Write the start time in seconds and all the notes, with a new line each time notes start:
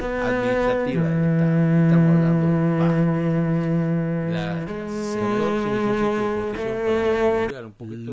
0.00 B3
0.93 E3
4.67 G#3
6.56 A3